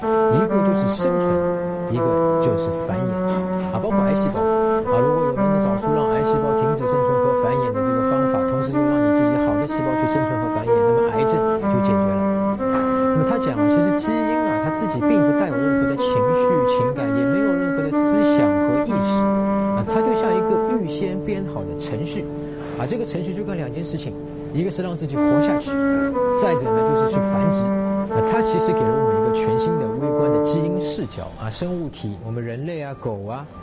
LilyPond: \new Staff \with { instrumentName = "bassoon" } { \time 4/4 \tempo 4 = 62 a8 g8 f4 e4 fis4 | g8 a8 b8 g8 a4 b4 | c'4 d'4 dis'4 ais8 a8 | g4 c'4 d'8 dis'4 d'8 |
cis'8 b4 cis'4 d'4 g8~ | g8 a4 d2~ d8~ | d2 d'8 cis'8 b8 a8 | g4 a2 d4 | }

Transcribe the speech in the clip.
一个就是生存，一个就是繁衍。啊，包括癌细胞，啊，如果有人能找出让癌细胞停止生存和繁衍的这个方法，同时又让你自己好的细胞去生存和繁衍，那么癌症就解决了。那么他讲啊，其实基因啊，它自己并不带有任何的情绪、情感，也没有任何的思想和意识，啊，它就像一个预先编好的程序，啊，这个程序就干两件事情，一个是让自己活下去，再者呢就是去繁殖。啊，它其实给了我们一个全新的微观的基因视角啊，生物体，我们人类啊，狗啊，